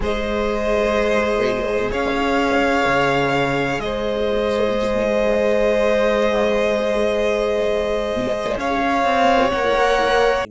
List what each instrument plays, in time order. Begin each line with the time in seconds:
0.00 cello G#3, viola G#4, violin C5 D#5
1.91 cello C#4, violin C#5 F5
2.85 cello C#3
3.79 cello G#3, violin C5 D#5
8.57 cello C#4, violin C#5 F5
9.04 cello C4
9.50 cello A#3, viola A#4, violin F#5